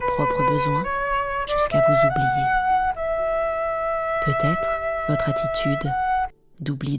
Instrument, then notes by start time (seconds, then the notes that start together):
flute
0.00 B4
0.83 C#5
1.47 D5
1.71 E5
2.09 F#5
2.95 E5
5.85 F#5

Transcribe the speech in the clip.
propres besoins, jusqu'à vous oublier. Peut-être votre attitude d'oubli